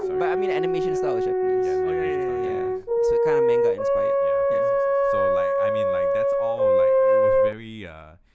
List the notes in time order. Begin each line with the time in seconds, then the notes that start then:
0.00 F#4
2.87 A#4
3.77 C#5
6.58 C5